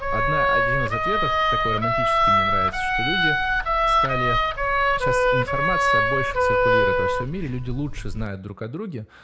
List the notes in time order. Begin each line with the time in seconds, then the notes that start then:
0.00 C#5
0.90 D#5
1.81 E5
2.72 F#5
3.64 E5
4.08 D#5
4.56 C#5
5.00 B4
5.46 C#5
6.34 B4